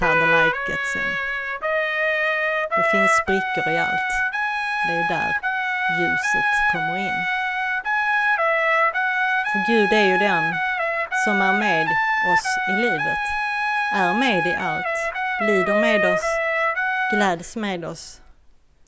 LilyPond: \new Staff \with { instrumentName = "trumpet" } { \time 4/4 \tempo 4 = 111 b'4 cis''2 dis''4~ | dis''4 e''4 fis''2 | gis''2 fis''4. gis''8~ | gis''8 fis''2 gis''4 e''8~ |
e''8 fis''4 gis''2 fis''8 | e''8 fis''4 gis''8 a''4 fis''4 | gis''2. fis''8 e''8 | fis''8 e''8 dis''4 e''4 fis''4 | }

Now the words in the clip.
how the light gets in. Det finns sprickor i allt. Det är där ljuset kommer in. För Gud är ju den som är med oss i livet, är med i allt, lider med oss, gläds med oss,